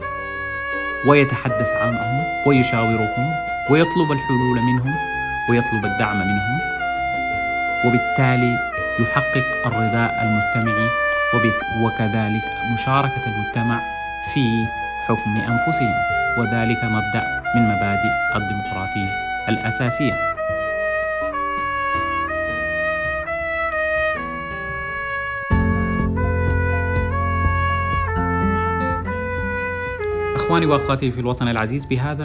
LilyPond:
\new Staff \with { instrumentName = "trumpet" } { \time 4/4 \tempo 4 = 62 cis''4. dis''8 f''2 | ais''4 gis''4 fis''4 f''4~ | f''4 dis''4 f''4 d''4 | g''2 gis''2 |
f''4 fis''4 f''4 fis''4~ | fis''8 e''8 dis''4 cis''4 dis''4 | e''8 dis''8 cis''2 b'4 | cis''4 a'4 b'4 gis'4 | }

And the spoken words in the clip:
ويتحدث معهم ويشاورهم ويطلب الحلول منهم ويطلب الدعم منهم وبالتالي يحقق الرضاء المجتمعي وكذلك مشاركة المجتمع في حكم أنفسهم وذلك مبدأ من مبادئ الديمقراطية الأساسية. أخواني وأخواتي في الوطن العزيز بهذا